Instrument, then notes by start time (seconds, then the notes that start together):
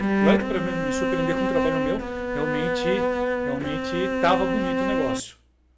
cello
0.00 G3
0.41 C4
2.00 B3
3.63 C4